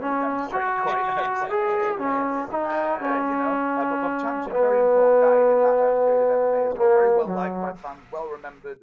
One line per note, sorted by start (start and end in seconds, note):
0.00 0.50 C#4
0.52 1.49 F#4
1.49 1.98 G#4
1.98 2.48 C#4
2.51 3.00 D#4
3.00 4.50 C#4
4.50 6.75 B3
6.75 7.25 A#3
7.25 7.75 F#3